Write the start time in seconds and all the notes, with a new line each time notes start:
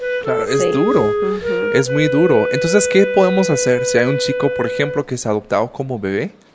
0.00 B4
0.24 A4
0.47 G#4
1.41 A#4
1.85 B4